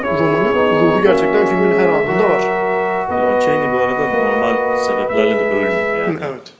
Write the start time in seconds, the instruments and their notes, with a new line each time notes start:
0.00 tuba C#4, trombone E4, horn G#4, trumpet C#5
0.52 tuba B3, trombone D#4
1.02 tuba A#3, trombone C#4, horn F#4, trumpet E5
1.55 tuba G#3, horn G#4
2.04 tuba F#3, trombone F#4, horn A#4
3.08 tuba B3, horn B4, trumpet D#5
4.11 tuba A#3
5.08 tuba G#3, trombone G#4, trumpet E5